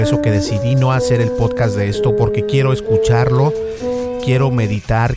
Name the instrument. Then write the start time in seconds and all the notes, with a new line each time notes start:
tuba
0.00 D4
0.47 C#4
0.94 B3
1.91 G#3
2.84 A3
3.80 B3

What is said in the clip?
eso que decidí no hacer el podcast de esto porque quiero escucharlo. Quiero meditar